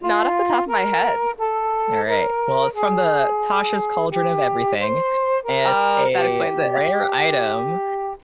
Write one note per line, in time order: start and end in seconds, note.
0.01 0.67 F4
0.67 1.35 A#4
1.38 2.06 A4
2.06 2.72 A#4
2.72 4.08 G#4
4.08 4.77 G4
4.79 5.42 C5
5.42 6.11 A#4
6.11 8.16 G4